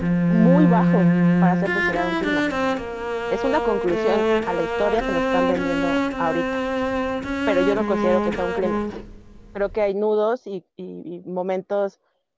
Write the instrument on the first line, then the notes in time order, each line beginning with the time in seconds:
cello
0.00 F3
1.66 F4
1.96 E4
2.23 D4
2.50 C4
2.77 A#3
3.90 A3
4.42 A#3
4.99 C4
5.57 C#4
6.11 C4
7.23 C#4
7.77 G#3
8.35 A#3
8.62 G#3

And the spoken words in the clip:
muy bajo para ser considerado un clímax. Es una conclusión a la historia que nos están vendiendo ahorita, pero yo Sí. no considero que sea un clímax. Creo que hay nudos y, y- y momentos